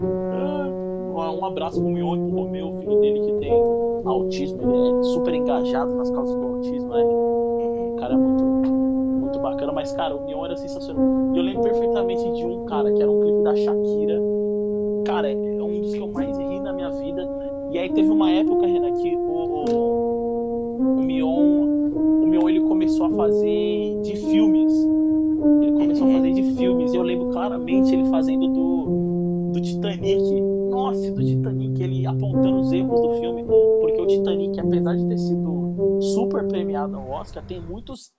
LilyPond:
\new Staff \with { instrumentName = "tuba" } { \time 4/4 \tempo 4 = 52 fis4. f8 fis8 gis8 ais8 fis8 | b2 ais4 c'4 | cis'4. c'8 ais4 gis4~ | gis2 cis'4. dis'8 |
f'4 ais4 c'8 d'8 dis'4 | gis4 dis'4 d'8 c'8 b4 | c'4 f4 g4 c4 | c'8 ais8 a8 g8 f4 g4 | }